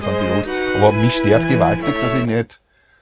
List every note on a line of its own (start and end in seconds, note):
0.00 0.43 G#3
0.00 0.44 G#4
0.00 0.45 C5
0.00 0.46 D#5
0.43 0.89 D#4
0.43 0.89 F#4
0.43 1.80 B4
0.43 0.90 F#5
0.89 2.26 E4
0.89 1.33 E4
0.89 1.81 G#5
1.33 1.79 E3
1.80 2.26 A3
1.80 2.26 C#5
1.80 2.26 E5